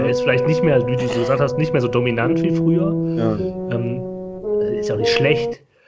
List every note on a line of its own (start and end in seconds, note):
0.00 2.21 B3
2.21 3.32 E3
3.36 4.42 F#3
4.42 4.97 G#3
4.99 5.54 A#3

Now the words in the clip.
Er ist vielleicht nicht mehr, wie du so gesagt hast, nicht mehr so dominant wie früher. Ja. Ähm, ist ja auch nicht schlecht,